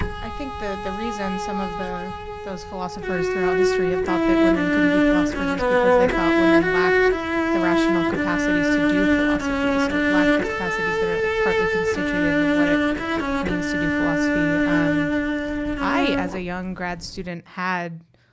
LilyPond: \new Staff \with { instrumentName = "cello" } { \time 4/4 \tempo 4 = 118 gis'1~ | gis'2 fis'2 | e'4 d'4. cis'8 b4 | e'4 fis'4 e'2 |
d'2~ d'8 cis'4 d'8~ | d'8 a'2. d'8~ | d'4. e'8 cis'8 d'4.~ | d'2. cis'4 | }